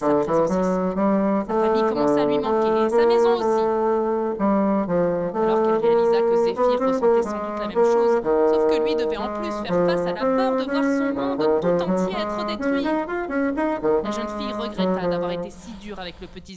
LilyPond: \new Staff \with { instrumentName = "bassoon" } { \time 4/4 \tempo 4 = 124 d8 e8 fis4 g4 a4 | d4 a4 ais4 a4~ | a4 g4 f4 a4 | ais4. b8 c'8 ais8 gis4 |
ais4 dis2 gis4 | f4 c'4 cis'4 cis8 dis8 | f8 fis8 gis4 cis'8 dis'8 f'8 cis'8 | dis'8 dis8 gis4. fis8 f4 | }